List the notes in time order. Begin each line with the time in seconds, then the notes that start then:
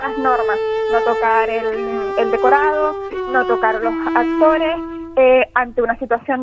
0.00 A4
1.73 G4
3.12 F#4
3.80 E4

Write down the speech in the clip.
las normas. No tocar el, el decorado, no tocar los actores. Eh, ante una situación